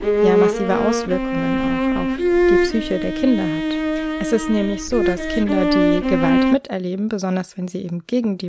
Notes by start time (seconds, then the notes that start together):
0.02 G#3
0.53 A#3
1.09 C4
2.18 F4
2.70 D#4
4.92 F4
5.17 D#4
5.47 D4
6.01 C4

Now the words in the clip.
ja massive Auswirkungen auch auf die Psyche der Kinder hat. Es ist nämlich so, dass Kinder, die Gewalt miterleben, besonders wenn sie eben gegen die